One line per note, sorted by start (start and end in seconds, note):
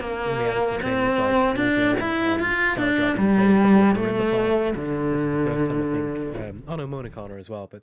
0.00 0.79 A#3
0.82 1.56 C4
1.56 1.95 D4
2.00 2.39 E4
2.39 2.77 F4
2.77 3.16 D4
3.17 3.95 G3
3.95 4.74 A3
4.75 6.33 D3